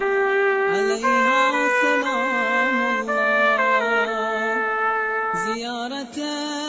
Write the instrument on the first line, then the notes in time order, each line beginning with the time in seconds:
trumpet
0.00 G4
1.02 C5
1.52 B4
2.04 C5
3.07 D5
3.58 C5
3.80 A#4
4.06 A4